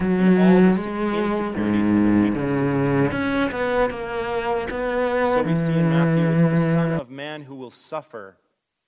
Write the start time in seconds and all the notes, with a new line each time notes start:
0.00 F#3
0.76 G#3
1.56 G#2
2.34 C#3
3.11 C#4
3.51 B3
3.90 A#3
4.70 B3
5.44 E3